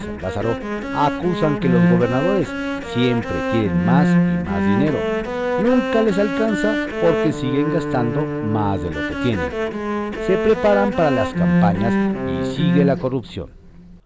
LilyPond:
\new Staff \with { instrumentName = "cello" } { \time 4/4 \tempo 4 = 148 gis8 ais8 c'8 gis8 cis'4 gis4 | f4 c'4 cis'4 ais4 | c'4 f2 g4 | a4 b4 c'4 cis'4 |
d'4 a4 d2~ | d2 d'8 cis'8 b8 a8 | gis4 a4 b4 c'4 | f4 g4 c4 f4 | }